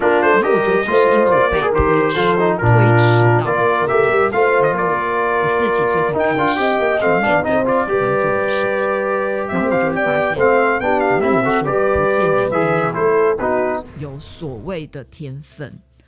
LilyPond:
<<
  \new Staff \with { instrumentName = "trumpet" } { \time 4/4 \tempo 4 = 139 ais'8 c''8 dis''2 d''4 | c''2 ais'2 | d''4 e''4 f''8. dis''16 d''4~ | d''2~ d''16 g''4.~ g''16~ |
g''16 f''4 dis''8 d''2~ d''16~ | d''2 e''8 f''8 g''4 | f''4 g''8 f''8 e''4 d''4~ | d''4 e''4 c''4 b'4 | }
  \new Staff \with { instrumentName = "horn" } { \time 4/4 f'4 ais'4 c''4. ais'8~ | ais'4 a'4 f'2 | ais'2 c''4 ais'4~ | ais'2.~ ais'16 dis''8.~ |
dis''8. d''8 c''4 b'4.~ b'16~ | b'2 c''4 d''4 | c''4 g'4. a'8 b'4~ | b'2 a'4 fis'4 | }
  \new Staff \with { instrumentName = "trombone" } { \time 4/4 d'4 g'4 f'4. g'16 gis'16 | g'4 f'8 dis'8 d'2 | f'4 g'4 f'2~ | f'2~ f'16 dis'8 f'8 g'8.~ |
g'16 c'8 d'8 dis'8 f'8 g'4.~ g'16~ | g'1 | c'4 d'4 e'8 fis'8 g'4~ | g'4 gis'4 e'4 dis'4 | }
  \new Staff \with { instrumentName = "tuba" } { \time 4/4 ais8 a8 g4 a4 ais4 | dis4 f4 ais,2 | ais4 a8 g8 a4 ais4~ | ais2~ ais16 dis'8 d'8 c'8 ais16~ |
ais16 a8 b8 c'4 g4.~ g16~ | g2 c'4~ c'16 b8. | a4 b4 c'4 g4~ | g4 e4 a4 b4 | }
>>